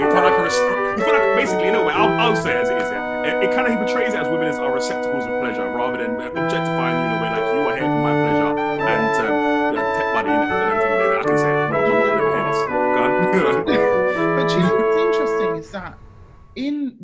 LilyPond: <<
  \new Staff \with { instrumentName = "trumpet" } { \time 4/4 \tempo 4 = 123 d''2 e''4 fis''4 | g''4 fis''2.~ | fis''1~ | fis''4 g''2. |
fis''4. g''8 a''4 fis''4 | a''4 fis''4 e''4 d''4 | e''4 cis''4 b'2 | d''2 cis''2 | }
  \new Staff \with { instrumentName = "horn" } { \time 4/4 a'4 b'4 cis''4 a'4 | g'8 a'8 b'2.~ | b'1~ | b'2. cis''4 |
a'1~ | a'4. d''8 cis''4 a'4 | b'4 a'4 fis'2 | e'8 fis'8 gis'4 a'2 | }
  \new Staff \with { instrumentName = "trombone" } { \time 4/4 fis'4. g'8 a'4 dis'4 | e'2 dis'2~ | dis'1~ | dis'4 e'2. |
d'2 e'4 d'4 | e'4 d'8 a'4 g'8 fis'4 | e'2 d'4. cis'8 | b4 e'2. | }
  \new Staff \with { instrumentName = "tuba" } { \time 4/4 d'8 cis'8 b4 a8 g8 fis4 | e4 b2.~ | b1~ | b4 e2 a4 |
d4 d'4 cis'4 d'4 | cis'4 d'8 fis8 a4 d4 | gis4 a4 b4. a8 | gis8 fis8 e4 a2 | }
>>